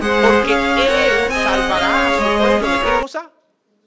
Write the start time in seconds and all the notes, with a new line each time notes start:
0.00 G#3 G#4 C5 F#5
0.43 C#4 C#5 F5
0.87 C4 A#4 F#5
1.08 A#3
1.27 C4 G#4 D#5 G#5
1.52 F#5
1.76 C#4 F5
1.94 C#5
2.18 G#3 D#5
2.38 C5
2.60 C#4 C#5 F5
2.83 B3 A#4